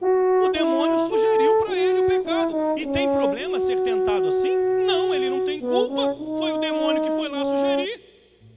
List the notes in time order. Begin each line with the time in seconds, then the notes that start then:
0.01 F#4
0.55 E4
1.10 A4
1.68 F#4
2.25 E4
2.51 D#4
2.82 C#4
3.39 F#4
5.60 B3
5.87 C#4
6.18 D#4
7.29 C#4